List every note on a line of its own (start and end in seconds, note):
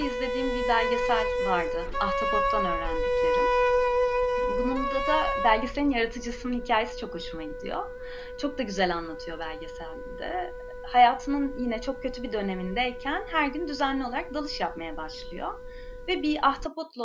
0.00 1.88 B4
1.93 2.86 C#5
2.86 4.76 B4
4.76 5.71 C#5
5.71 16.66 B4